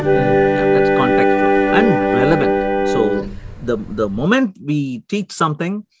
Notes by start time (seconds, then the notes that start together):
0.00 G3 D4 G4 B4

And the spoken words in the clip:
Mm. Yeah, that's contextual and relevant. So the the moment we teach something,